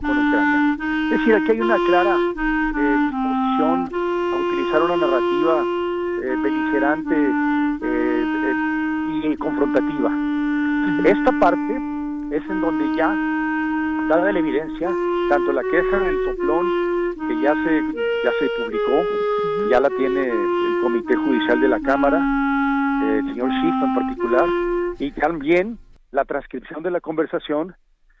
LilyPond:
\new Staff \with { instrumentName = "clarinet" } { \time 4/4 \tempo 4 = 77 d'4 dis'4 f'4 dis'8 d'8 | c'4 f'2. | dis'4 d'4 dis'2 | d'1 |
dis'2. f'4 | fis'4 f'4 dis'4 ais'4 | gis'4. fis'8 f'4 dis'4 | cis'2 c'4 f'4 | }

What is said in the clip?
con Ucrania. Es decir, aquí hay una clara eh, disposición a utilizar una narrativa eh, beligerante eh, y confrontativa. Esta parte es en donde ya, dada la evidencia, tanto la queja del soplón que ya se ya se publicó, ya la tiene el Comité Judicial de la Cámara, el señor Schiff en particular, y también la transcripción de la conversación